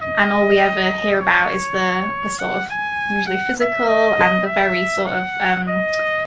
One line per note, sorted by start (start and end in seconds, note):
0.00 1.19 D#5
1.19 2.38 C#5
2.38 2.68 F#5
2.69 3.26 G#5
3.26 3.56 F#5
3.59 3.88 E5
3.88 4.46 D#5
4.46 5.05 E5
5.06 5.65 F#5
5.66 6.25 D#5